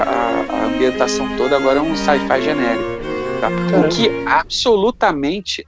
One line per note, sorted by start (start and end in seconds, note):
0.00 0.46 A#3
0.00 0.46 C#4
0.00 0.49 C#5
0.07 0.25 G4
0.25 0.47 F4
0.46 0.92 C4
0.46 1.40 C4
0.46 0.92 D#4
0.46 1.40 D#5
0.92 1.41 G#3
0.92 1.84 G#4
1.40 2.32 C#4
1.40 1.86 C#4
1.40 1.82 F5
1.82 2.33 G3
1.82 2.30 A#4
1.82 2.28 D#5
2.30 2.52 A3
2.30 2.78 C4
2.30 2.99 F4
2.30 3.00 C#5
2.52 2.75 A#3
2.76 2.99 A#2
2.76 3.69 A#3
3.00 3.21 D#3
3.00 3.45 F#4
3.00 3.94 C5
3.21 3.44 C3
3.45 3.90 F3
3.45 4.36 F4
3.69 3.92 A3
3.91 4.37 A#2
3.91 4.40 C#4
3.91 4.40 A#4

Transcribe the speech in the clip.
a, a ambientação toda, agora é um sci-fi genérico. Tá? O que absolutamente,